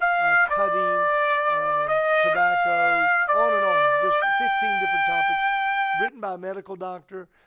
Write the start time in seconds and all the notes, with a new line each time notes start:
0.00 F5
0.49 D5
1.87 D#5
2.35 F5
3.27 D5
4.21 G5